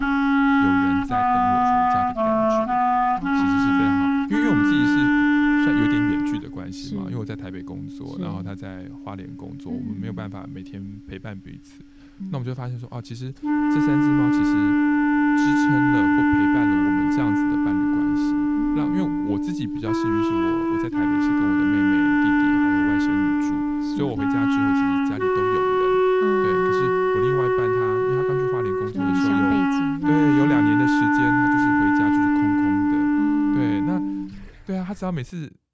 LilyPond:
\new Staff \with { instrumentName = "clarinet" } { \time 4/4 \tempo 4 = 56 cis'4 b4 a8 b8 cis'4 | d'2 cis'2~ | cis'1~ | cis'8 d'2.~ d'8~ |
d'2~ d'8 e'4 d'8~ | d'2~ d'8 cis'4 fis'8~ | fis'2. cis'4 | d'1 | }